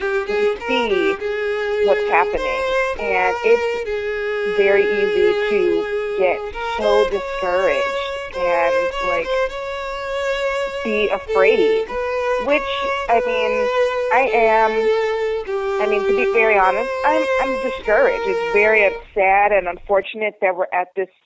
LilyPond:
\new Staff \with { instrumentName = "violin" } { \time 4/4 \tempo 4 = 101 g'8 gis'8 ais'8 g'8 gis'2 | c''4 ais'4. gis'4.~ | gis'2. ais'8 c''8 | cis''2 c''4 cis''8 c''8 |
cis''2. a'4 | b'4 cis''4 b'2 | a'2 g'2 | c''2 ais'2 | }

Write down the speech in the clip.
We see what's happening. And it's very easy to get so discouraged and like be afraid, which I mean, I am I mean, to be very honest, I'm I'm discouraged. It's very sad and unfortunate that we're at this